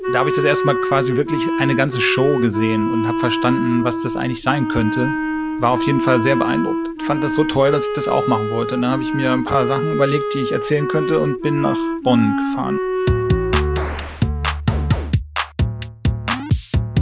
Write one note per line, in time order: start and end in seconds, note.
0.00 1.23 F#4
1.23 1.86 E4
1.87 2.49 F#4
2.49 4.38 E4
4.43 5.69 D#4
5.69 6.94 E4
6.94 7.57 D#4
7.59 8.85 G#4
8.85 9.46 D#4
9.46 10.72 G#4
10.75 11.38 F#4
11.38 12.00 E4
12.00 12.62 C#4
12.62 13.88 F#4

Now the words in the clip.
Da habe ich das erstmal quasi wirklich eine ganze Show gesehen und habe verstanden, was das eigentlich sein könnte. War auf jeden Fall sehr beeindruckt. Fand das so toll, dass ich das auch machen wollte. Und dann habe ich mir ein paar Sachen überlegt, die ich erzählen könnte und bin nach Bonn gefahren.